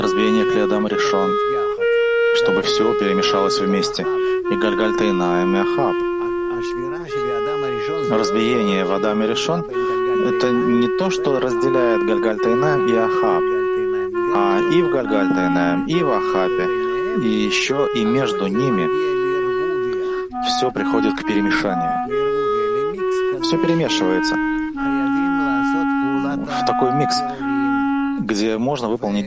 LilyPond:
\new Staff \with { instrumentName = "clarinet" } { \time 4/4 \tempo 4 = 68 fis'4 gis'4 ais'4 gis'4~ | gis'8 fis'8 f'2. | gis'2. fis'4~ | fis'4 f'4 fis'2 |
f'4 cis'4 fis'2 | gis'4 fis'2 b8 cis'8 | dis'8 b8 gis'4 fis'8 e'8 dis'4 | cis'2 b4 cis'4 | }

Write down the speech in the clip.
разбиения Клеодама решен чтобы все перемешалось вместе, и Гальгальта Инаем, и Ахаб. Разбиение в Адаме решен— это не то, что разделяет Гальгальта Инаем и Ахаб, а и в Гальгальта Инаем, и в Ахабе, и еще и между ними все приходит к перемешанию. Все перемешивается в такой микс, где можно выполнить